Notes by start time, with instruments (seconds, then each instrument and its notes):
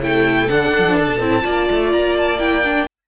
0.00 cello A3, viola E4, violin A4 G5
0.48 viola D4, cello D4, violin F#5
0.95 violin A5
1.19 cello C4, viola E4
1.41 cello A#3, viola F4, violin D5
1.70 cello A3
1.92 cello A#3, violin A#5
2.17 violin A5
2.38 viola E4, violin G5
2.64 viola D4